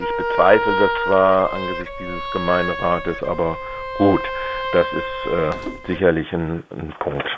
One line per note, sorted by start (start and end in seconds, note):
0.00 1.38 A#4
1.38 1.84 C5
1.85 3.22 C#5
3.22 5.98 C5